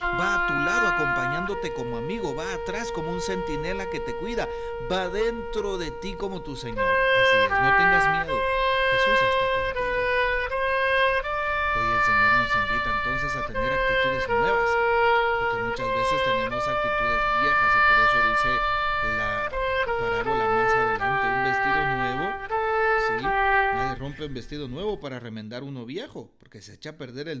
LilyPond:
\new Staff \with { instrumentName = "oboe" } { \time 4/4 \tempo 4 = 80 f'2 ais'2~ | ais'1~ | ais'4 c''4 g'4 c''4~ | c''4 b'4 c''4 d''4~ |
d''2 c''4 ais'4~ | ais'4 c''4 d''2~ | d''2 c''8 ais'8 a'4 | g'2 a'4 g'4 | }